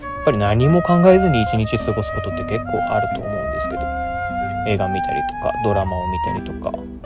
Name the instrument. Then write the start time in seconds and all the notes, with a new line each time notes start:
flute
0.01 C#5
0.57 D#5
1.05 F5
1.60 D#5
2.65 F5
3.20 D#5
3.70 F5
4.77 G5
5.30 G#5
5.84 A#5